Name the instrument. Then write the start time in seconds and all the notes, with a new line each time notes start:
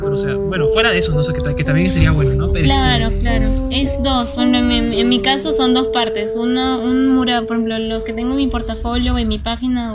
tuba
0.00 G3
0.56 A3
1.11 B3
1.64 C4
2.16 G3
3.27 C4
3.83 C#4
4.36 D4
4.91 G3
5.44 A3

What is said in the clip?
Pero, o sea, bueno, fuera de eso, no sé, que, ta- que también sería bueno, ¿no? Pero, este, Claro, claro. Es dos. Bueno, en, en- en mi caso son dos partes. Una, un mural, por ejemplo, los que tengo en mi portafolio o en mi página